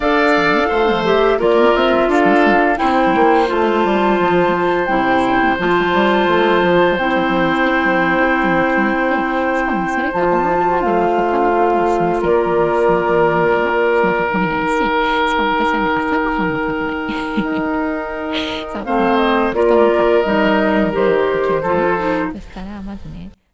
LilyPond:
<<
  \new Staff \with { instrumentName = "flute" } { \time 4/4 \tempo 4 = 86 f''4. e''8 d''8 e''8 f''4 | g''4 a''2 g''4 | a''2 g''2~ | g''2~ g''8 a''4 f''8~ |
f''4. d''2~ d''8~ | d''8 g''2.~ g''8~ | g''2. f''8 dis''8 | d''4 dis''4 c''2 | }
  \new Staff \with { instrumentName = "oboe" } { \time 4/4 d''4 c''4 ais'4 a'4 | c''1~ | c''1~ | c''1~ |
c''4. ais'2~ ais'8~ | ais'1~ | ais'2. c''4 | ais'2. a'4 | }
  \new Staff \with { instrumentName = "clarinet" } { \time 4/4 a'4. g'8 f'2 | e'4 f'2 e'4 | f'2 e'2~ | e'2~ e'8 f'4.~ |
f'1~ | f'8 dis'2.~ dis'8~ | dis'2. c'4 | f'4 dis'4 g'4 f'8 dis'8 | }
  \new Staff \with { instrumentName = "bassoon" } { \time 4/4 d'4 a4 ais8 c'8 d'4 | c'8 ais8 a8 g8 f4 c4 | f8 g8 a8 f8 c'2~ | c'2~ c'8 f4 a8~ |
a4. ais2~ ais8~ | ais8 dis2.~ dis8~ | dis4 dis'2 a4 | ais4 g4 dis4 f4 | }
>>